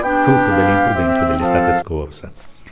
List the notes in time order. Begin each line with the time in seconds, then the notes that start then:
0.00 B3 D4 G4 G5
0.49 F5
0.93 C4 E5
1.38 F3 A4 F5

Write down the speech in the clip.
frutto dell'imprudenza dell'estate scorsa.